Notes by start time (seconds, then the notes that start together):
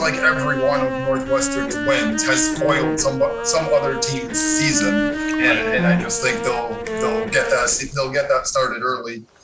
0.00 C4
1.26 C#4
1.71 D4
2.12 D#4
2.56 D#3
3.01 A#3
4.31 D#4
4.72 D4
5.13 D#4
5.57 A3
5.78 F3
6.01 A#3
6.85 A3
7.28 A#3